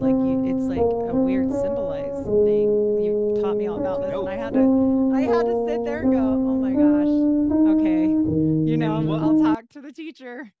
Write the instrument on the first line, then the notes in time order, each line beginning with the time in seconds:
tuba
0.00 C4
0.76 A#3
1.12 C4
1.50 C#4
2.26 G#3
3.76 C#4
4.52 C4
5.25 A#3
6.02 C4
6.74 D4
7.49 D#4
8.27 D#3
9.20 D#4